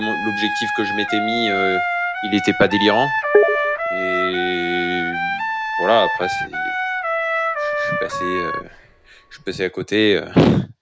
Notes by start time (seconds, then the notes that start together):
0.00 G#5
1.08 F5
2.14 F#5
2.70 A5
3.22 D5
3.77 E5
4.32 F#5
5.13 G5
5.39 A5
6.20 G5
6.52 F#5
7.03 E5
7.55 D5
8.10 C#5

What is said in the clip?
l'objectif que je m'étais mis, il était pas délirant et voilà après c'est je, suis passé je suis passé à côté.